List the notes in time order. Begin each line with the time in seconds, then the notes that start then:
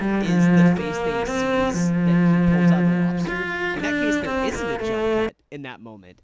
0.00 G3
0.26 F3
0.77 A#3
1.27 C4
1.73 F3
3.27 F4
3.80 D4
4.24 C4
4.54 A#3
4.79 A3